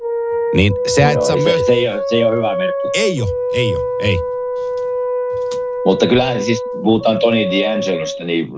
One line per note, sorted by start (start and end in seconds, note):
0.00 0.63 A#4
0.67 1.89 B4
1.89 3.16 C#5
3.17 6.96 B4
6.97 8.24 C#5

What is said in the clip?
Niin se, Joo, et se, myös... se, ei ole, se ei ole hyvä merkki. Ei ole, ei ole, ei. Mutta kyllähän siis puhutaan Tony D'Angelosta, niin